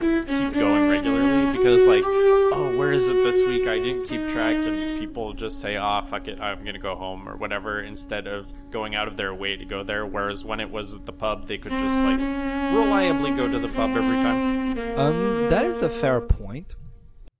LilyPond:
\new Staff \with { instrumentName = "viola" } { \time 4/4 \tempo 4 = 118 e'8 cis'8 d'4 cis'4 fis'4 | g'4 fis'2. | dis'2 cis'2~ | cis'1~ |
cis'1~ | cis'2. c'4 | cis'2. c'4~ | c'4 ais2. | }